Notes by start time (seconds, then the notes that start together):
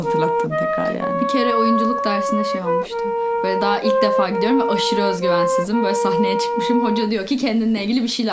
0.00 A#4
0.49 D#5
0.98 C#5
2.62 B4
2.89 A#4
3.81 C5
4.27 A#4
5.19 C5
5.70 A#4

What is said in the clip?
hatırlattın tekrar yani. Bir kere oyunculuk dersinde şey olmuştu. Böyle daha ilk defa gidiyorum ve aşırı özgüvensizim. Böyle sahneye çıkmışım. Hoca diyor ki kendinle ilgili bir şeyle